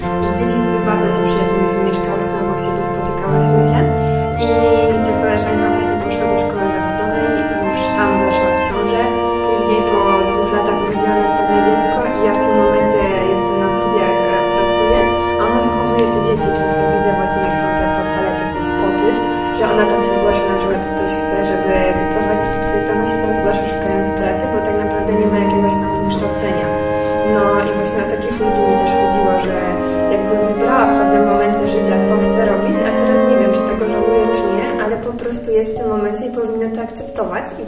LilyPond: <<
  \new Staff \with { instrumentName = "flute" } { \time 4/4 \tempo 4 = 55 c''2. f''4~ | f''2 g''4 a''4 | ais''2 g''4 a''4 | ais''2. g''4~ |
g''8 gis''8 ais''2 g''4~ | g''2. ais''4 | gis''2 g''4 dis''4 | f''4 dis''2 cis''4 | }
  \new Staff \with { instrumentName = "violin" } { \time 4/4 a'1 | ais'2. c''4 | d''2 ais'4 c''4 | d''2. ais'4~ |
ais'2 d''4 ais'4~ | ais'1 | c''2 ais'4 gis'4~ | gis'4 ais'4 c''4 ais'4 | }
  \new Staff \with { instrumentName = "horn" } { \time 4/4 f'2. a4 | d'8 dis'8 f'8 d'8 dis'2 | f'2 dis'2 | f'2. dis'4~ |
dis'4 f'2 dis'4~ | dis'1~ | dis'2 cis'4 dis'4 | cis'2 c'4 f'4 | }
  \new Staff \with { instrumentName = "double bass" } { \time 4/4 f2. d4 | ais8 c'8 d'8 ais8 dis'8 d'8 c'4 | ais2 dis'8 d'8 c'4 | ais2. dis4 |
dis'4 d'4 ais4 dis'4~ | dis'2. g4 | gis2 ais4 c'4 | cis'4 g4 a4 ais4 | }
>>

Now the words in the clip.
i w dzieciństwie bardzo się przyjaźniłyśmy, mieszkałyśmy obok siebie, spotykałyśmy się. I ta koleżanka właśnie poszła do szkoły zawodowej, już tam zaszła w ciążę. Później po dwóch latach urodziła następne dziecko i ja w tym momencie jestem na studiach, e, pracuję, a ona wychowuje te dzieci. Często widzę właśnie, jak są te portale typu Spotted, że ona tam się zgłasza, na przykład ktoś chce, żeby wyprowadzić psy, to ona się tam zgłasza szukając pracy, bo tak naprawdę nie ma jakiegoś tam wykształcenia. No i właśnie o takich ludzi mi też chodziło, że jakby wybrała w pewnym momencie życia, co chce robić, a teraz nie wiem, czy tego żałuje, czy nie, ale po prostu jest w tym momencie i powinna to akceptować i